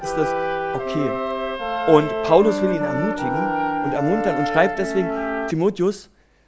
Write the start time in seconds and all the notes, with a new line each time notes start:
0.00 E3 G4 B4 G5
0.77 C4 C5 E5
1.58 A3 A4 F5
1.97 E5
2.35 G3 D4 D5
2.77 F#3 A4
3.16 E3 A#4 G5
3.94 D3 A4 F5
4.74 A3 C#4 E5
5.14 G4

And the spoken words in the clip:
Ist das okay? Und Paulus will ihn ermutigen und ermuntern und schreibt deswegen Timotheus